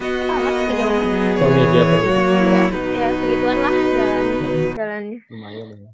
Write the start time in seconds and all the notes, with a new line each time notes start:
0.00 B3 F#4 D#5
0.34 A#3
0.67 G#3 G#4
1.04 F#3
1.35 E3 C#5
2.02 F#3 A#3 F#4
2.38 E4
2.70 B2 F#3 D#4 B4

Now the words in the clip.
eh Alfamart kejauhan deh Famidia, Famidia. ya segituan lah jalan Oh, jalannya Lumayan ya.